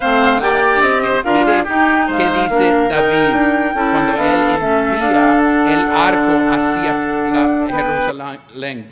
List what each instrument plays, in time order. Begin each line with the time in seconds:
0.00 bassoon A3, clarinet C4, oboe C5, flute F5
0.41 bassoon A#3, clarinet G4, oboe D5, flute G5
0.80 bassoon C4, flute D#5
1.03 oboe C5
1.23 bassoon D4, clarinet F4, oboe A#4, flute F5
1.46 oboe G#4
1.64 clarinet D#4, bassoon D#4, oboe G4, flute G5
2.07 bassoon G#3, oboe C5, flute F5
2.48 bassoon A#3, clarinet D4, oboe A#4
2.90 bassoon D#3, clarinet D#4, flute G5
3.31 bassoon D4
3.74 bassoon C#4, clarinet E4, oboe A4
4.16 bassoon B3, clarinet D4, flute F5
4.59 bassoon A3, clarinet C#4, flute E5
4.98 clarinet D4, bassoon D4, flute F5
5.43 flute F#5
5.85 bassoon D3
7.28 bassoon D4
7.68 bassoon B3, oboe B4, flute G5